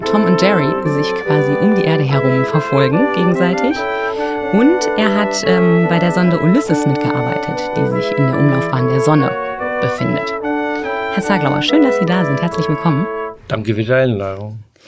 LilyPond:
<<
  \new Staff \with { instrumentName = "trumpet" } { \time 4/4 \tempo 4 = 144 a'2 d''2~ | d''4 e''4 c''4 d''4 | e''8 f''8 g''4 fis''2 | e''1 |
fis''2. e''4 | d''4 cis''2 d''4 | e''4 fis''4 g''4 fis''4 | e''4 d''4 cis''2 | }
  \new Staff \with { instrumentName = "horn" } { \time 4/4 e'2 a'4 g'4~ | g'4 b'4 a'4 g'4~ | g'4 a'2 b'4~ | b'4 a'4. gis'8 a'4~ |
a'2 b'2 | gis'4 a'4 cis''4 b'4 | a'1 | b'2 a'2 | }
  \new Staff \with { instrumentName = "trombone" } { \time 4/4 c'2. b4~ | b4 e'2 d'4 | c'8 d'8 e'4 d'2~ | d'4 cis'4 d'4 e'4 |
d'2. e'4~ | e'2 fis'2 | e'4 d'4 e'4 d'4 | b4 e'2. | }
  \new Staff \with { instrumentName = "tuba" } { \time 4/4 a4. g8 fis4 g4~ | g4 gis4 a4 b4 | c'4 cis'4 d'8 cis'8 b8 a8 | g4 a4 b4 cis'4 |
d'4. cis'8 b8 a8 gis4 | e4 a4 ais4 b4 | cis'4 d'4 cis'4 d'4 | gis2 a2 | }
>>